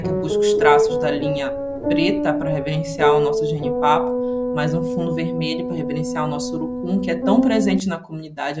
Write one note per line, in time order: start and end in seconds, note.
0.02 0.28 F#3
0.28 0.58 G#3
0.59 0.88 A3
0.88 1.18 B3
1.20 1.80 C#4
1.83 2.40 D4
2.40 2.98 C#4
2.98 3.58 A3
3.62 7.21 B3
7.21 7.80 C4